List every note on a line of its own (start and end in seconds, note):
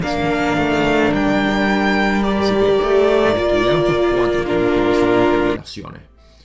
0.00 0.56 A#3
0.00 2.23 D4
0.00 4.44 A#4
0.00 1.13 F5
0.56 1.12 A3
1.12 2.78 G3
1.12 2.23 G5
2.23 3.34 G4
2.23 4.45 D5
2.82 3.36 A3
3.35 5.56 A#3
3.35 4.46 F4
4.44 5.56 D4
4.44 5.55 F4
4.44 5.56 A#4